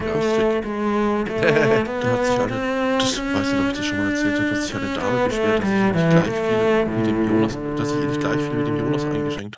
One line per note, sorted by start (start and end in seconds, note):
0.00 0.62 A3
0.64 1.26 G#3
1.28 1.86 A3
1.86 2.48 B3
2.49 3.11 C4
3.15 3.74 C#4
3.74 4.68 D4
4.71 5.00 C#4
5.00 5.30 B3
5.30 5.61 A3
5.62 5.93 G3
5.93 6.25 E3
6.25 6.86 A3
6.86 7.49 A2
7.50 9.38 D3